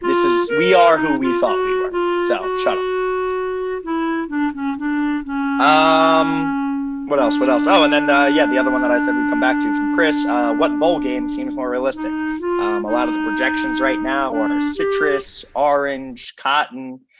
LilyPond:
\new Staff \with { instrumentName = "clarinet" } { \time 4/4 \tempo 4 = 126 f'4 ais'4 dis'8 f'8 fis'4 | f'4 fis'2. | e'4 d'8 cis'8 d'4 cis'4~ | cis'2. d'4~ |
d'1~ | d'1~ | d'4 dis'4 f'4 dis'4~ | dis'2 d'4 g'4 | }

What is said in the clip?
This is we are who we thought we were. So shut up. Um, what else? What else? Oh, and then uh, yeah, the other one that I said we'd come back to from Chris. Uh, what bowl game seems more realistic? Um, a lot of the projections right now are citrus, orange, cotton.